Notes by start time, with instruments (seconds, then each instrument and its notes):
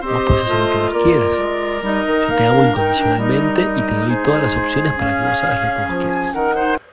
0.00 bassoon C4, clarinet G4, oboe C5, flute D#5
0.45 bassoon A3, clarinet F4
0.90 bassoon A#3, oboe A#4, flute D5
1.37 bassoon G#3
1.82 bassoon G3, clarinet D#4, flute D#5
2.06 bassoon D#3
2.27 bassoon A#3, flute F5
2.53 clarinet D4
2.72 bassoon D#3, clarinet D#4, flute G5
2.95 clarinet D4
3.16 bassoon G3, clarinet D#4, flute D#5
4.08 bassoon G#3, oboe G#4, flute C5
4.95 clarinet C#4, bassoon C#4, flute F5
5.89 bassoon F3, flute G#5
6.32 bassoon D#3, oboe A#4, flute F#5
6.55 clarinet D#4, oboe C5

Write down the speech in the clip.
Vos podés hacer lo que vos quieras. Yo te amo incondicionalmente y te doy todas las opciones para que vos hagas lo que vos quieras.